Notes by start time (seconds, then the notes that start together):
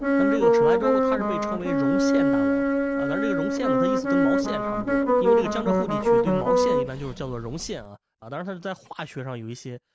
0.00 C#4
0.39 A#3
0.81 C4
1.18 G#3
1.63 C#4
3.61 C4
4.03 C#4
4.43 G#3
4.86 C#4
5.05 B3
5.23 A#3
5.43 G#3
5.64 F#3
5.87 G#3
6.03 A#3
6.25 F#3
6.43 B3